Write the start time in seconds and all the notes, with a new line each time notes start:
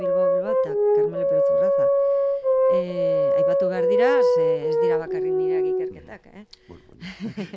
0.00 C#5
0.45 C5
0.67 G#4
1.12 C#5
2.42 C5
2.87 C#5
3.73 B4
4.60 A#4
5.06 F#4